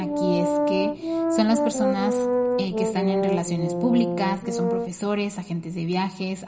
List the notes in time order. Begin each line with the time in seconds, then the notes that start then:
0.00 D4
0.98 E4
1.48 D4
1.72 C4
1.94 B3
2.70 A3
2.93 G3
3.43 F3
4.42 A#3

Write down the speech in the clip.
aquí es que son las personas eh, que están en relaciones públicas, que son profesores, agentes de viajes,